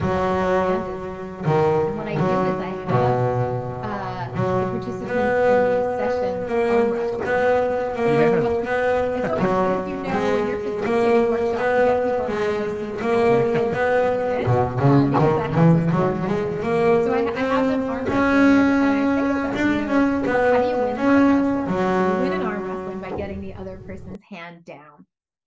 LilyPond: \new Staff \with { instrumentName = "double bass" } { \time 4/4 \tempo 4 = 83 fis2 dis4 fis4 | b,2 fis4 b4~ | b4 ais4 b4 ais4 | b4 fis4 gis4 ais4 |
b4 gis4 ais4 b4 | b,8 cis8 dis8 e8 fis8 gis8 ais4 | c'4 cis'2 d'8 cis'8 | b4 cis'4 fis2 | }